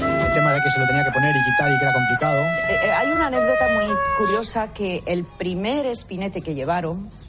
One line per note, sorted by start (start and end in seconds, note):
0.00 0.55 E5
0.55 1.11 F#5
1.12 1.62 G#5
1.62 2.18 F#5
2.20 3.31 E5
3.34 3.87 D#5
3.87 4.43 C#5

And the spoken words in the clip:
el tema de que se lo tenía que poner y quitar y que era complicado. Eh, eh, hay una anécdota muy curiosa que el primer espinete que llevaron,